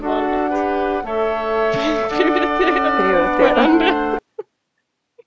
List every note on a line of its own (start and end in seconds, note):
0.00 1.03 D4
0.00 0.50 F#4
0.00 0.50 A4
0.00 1.05 F#5
0.50 1.03 G4
0.50 1.02 B4
1.03 2.08 A3
1.03 3.14 A4
1.03 2.09 C#5
1.03 2.09 E5
2.09 2.63 D4
2.09 3.66 D5
2.09 4.19 F#5
2.63 3.16 C#4
3.15 3.68 B3
3.15 4.19 D4
3.66 4.19 A3
3.66 4.18 C5